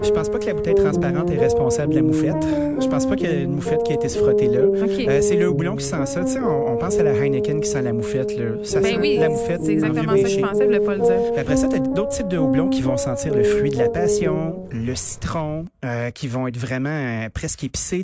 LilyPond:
\new Staff \with { instrumentName = "tuba" } { \time 4/4 \tempo 4 = 131 gis4. g8 f4 ais4 | dis4 dis'8 d'8 c'4 f4 | ais4 gis4 g4 gis4 | cis4 cis'8 c'8 ais4 gis4~ |
gis2. g8 gis8 | ais4 dis4 g4 gis4 | ais4 c'4 cis'4 c'4 | cis'4 gis4 ais8 gis8 fis4 | }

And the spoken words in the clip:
Je pense pas que la bouteille transparente est responsable de la moufette. Je pense pas qu'il y a une moufette qui a été se frotter là. OK. Euh, c'est le houblon qui sent ça. Tu sais, on, on pense à la Heineken qui sent la moufette. Là. Ça sent ben oui, la moufette c'est exactement en ça vieux que je pensais, je voulais pas le dire. Puis Après ça, tu as d'autres types de houblons qui vont sentir le fruit de la passion, le citron, euh, qui vont être vraiment euh, presque épicés.